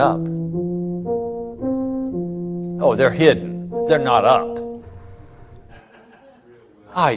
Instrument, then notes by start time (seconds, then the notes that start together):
tuba
0.00 E3
0.52 F3
1.05 A#3
1.61 C4
2.12 F3
3.71 A#3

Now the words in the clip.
up. Oh, they're hidden. They're not up. I